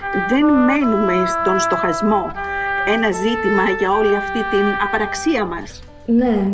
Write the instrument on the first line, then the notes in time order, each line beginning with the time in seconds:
oboe
0.00 G4
0.39 D4
0.80 E4
2.34 G4
3.11 A4
3.91 G4